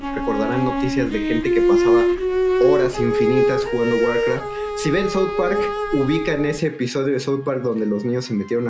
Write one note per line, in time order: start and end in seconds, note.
0.00 1.10 C#4
1.11 1.44 D#4
1.44 2.17 F4
2.18 2.91 F#4
2.93 3.66 G#4
3.66 4.38 A#4
4.38 6.57 G#4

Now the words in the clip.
recordarán noticias de gente que pasaba horas infinitas jugando Warcraft. Si ven South Park, ubican ese episodio de South Park donde los niños se metieron